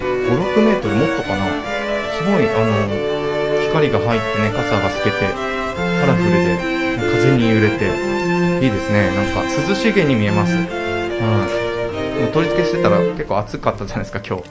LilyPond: <<
  \new Staff \with { instrumentName = "violin" } { \time 4/4 \tempo 4 = 146 b'8 cis''8 d''4 fis''2 | f''8 e''2~ e''8 d''4~ | d''2 e''4 f''4 | g''4 e''4 f''4 a''4 |
g''4 f''4 g''4 a''4~ | a''4 g''2.~ | g''4 a''8 g''8 f''4 d''4~ | d''4 dis''4 d''4 c''4 | }
  \new Staff \with { instrumentName = "violin" } { \time 4/4 fis'4 b'4 cis''4 d''4~ | d''2 cis''4 a'4~ | a'2 cis''4 d''4~ | d''4 c''2.~ |
c''4 a'4 c''2~ | c''1~ | c''2. ais'4~ | ais'4. a'8 ais'4. a'8 | }
  \new Staff \with { instrumentName = "viola" } { \time 4/4 d'8 e'8 fis'4 e'4 d'4 | b'4 a'4. g'8 fis'4~ | fis'2 a'2 | g'2 a'4 f'4 |
e'4 f'4 e'4 f'4~ | f'4 e'2.~ | e'4 f'8 e'8 f'2~ | f'4 dis'4 f'4.~ f'16 dis'16 | }
  \new Staff \with { instrumentName = "cello" } { \time 4/4 b,4 b4 ais4 b8 a8 | gis4 a2 d4~ | d2 a4 d'4 | b4 c'4 f2 |
c'4 d'4 c'8 ais8 a8 g8 | f4 c'2.~ | c'4 f4 a4 ais4 | ais,4 c4 d8 dis8 f4 | }
>>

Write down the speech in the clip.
う？56メートルもっとかな？すごいあの光が入ってね傘が透けてカラフルで、ね、風に揺れていいですね。なんか涼しげに見えます、はい、でも取り付けしてたら結構暑かったじゃないですか今日。